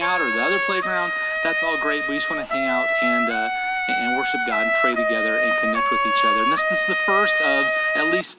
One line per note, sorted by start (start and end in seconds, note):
0.00 0.81 C#5
0.81 2.46 D#5
2.49 3.30 E5
3.30 4.51 F#5
4.51 4.92 E5
4.95 5.74 D#5
5.74 6.56 C#5
6.56 8.21 D#5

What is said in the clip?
out or the other playground, that's all great. But we just want to hang out and, uh, and worship God and pray together and connect with each other. And this, this is the first of at least